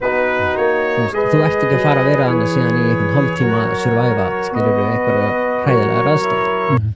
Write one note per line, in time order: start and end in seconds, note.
0.00 0.57 B3
0.00 1.12 D#4
0.00 1.14 F#4
0.00 0.56 B4
0.56 1.11 A#3
0.56 1.13 C#5
1.11 1.68 G#3
1.11 3.39 G#4
1.11 3.40 B4
1.11 2.27 D#5
1.70 2.26 F#3
2.26 3.39 E3
2.26 4.53 C#5
3.39 4.51 F#3
3.39 6.21 F#4
3.39 4.53 A#4
4.51 5.64 B3
4.51 5.66 B4
4.51 5.67 D#5
5.65 6.77 F#3
5.65 6.77 A#4
5.65 6.77 C#5
6.21 6.77 E4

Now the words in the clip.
Já. Þú veist, þú ert ekki að fara að vera þannig síðan í einhvern hálftíma að surviva skilur einhverjar hræðilegar aðstæður.